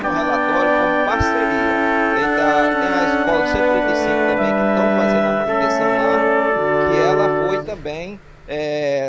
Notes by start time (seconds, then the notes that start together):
0.00 B3 D4 D5 G5
1.10 C#4 E4 A4
2.19 D4 F#5
2.72 C#4
3.30 B3 B4
3.82 A3
4.37 G3 E5
5.45 A3 C#4 A4
6.01 D5
6.55 D3 F#4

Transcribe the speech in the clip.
no relatório como parceria. Tem a, tem a escola do 135 também que estão fazendo a manutenção lá, que ela foi também, é,